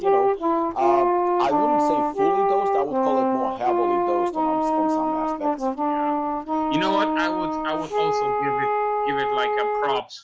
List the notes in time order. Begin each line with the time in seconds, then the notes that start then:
0.00 G4
0.37 E4
0.77 F4
1.46 D4
2.13 G4
2.87 C4
3.61 F4
4.31 D#4
5.38 D4
5.57 C4
5.74 D4
6.44 D#4
7.89 G#4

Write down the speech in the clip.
you know. Uh, I wouldn't say fully dosed. I would call it more heavily dosed on on some aspects. You know what? I would I would also give it give it like a props